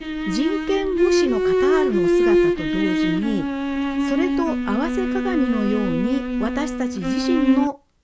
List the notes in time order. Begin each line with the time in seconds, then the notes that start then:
0.00 D#4
0.97 F4
1.27 F#4
1.91 F4
2.56 D#4
3.22 C#4
4.46 B3
7.01 C4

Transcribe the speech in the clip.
人権無視のカタールの姿と同時にそれと合わせ鏡のように私たち自身の